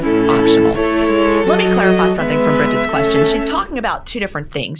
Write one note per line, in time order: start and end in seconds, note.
0.00 0.74 A2
0.00 0.71 C#4
0.00 0.73 E4
0.00 0.75 A4
0.74 1.08 A3
0.74 1.43 E4
0.74 2.16 A4
0.74 1.46 C#5
1.08 1.44 G#3
1.43 2.15 F#3
1.43 2.15 F#4
1.43 2.18 D#5
2.16 2.87 G#3
2.16 2.90 B3
2.16 2.86 B4
2.16 3.61 E5
2.86 3.59 A3
2.86 3.62 C#4
2.86 3.58 A4